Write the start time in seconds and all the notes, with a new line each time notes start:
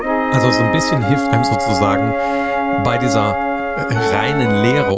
0.00 C4 D#4 G#4 D#5
0.99 C#4 F5
3.93 A3 A4 F#5
4.43 G#3 B4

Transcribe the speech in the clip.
Also so ein bisschen hilft einem sozusagen bei dieser reinen Lehre